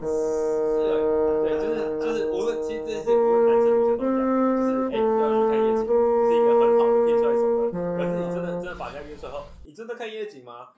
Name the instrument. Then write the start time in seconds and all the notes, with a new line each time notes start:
bassoon
0.00 D#3
3.04 A#3
3.98 C4
4.91 A3
5.86 A#3
7.71 F3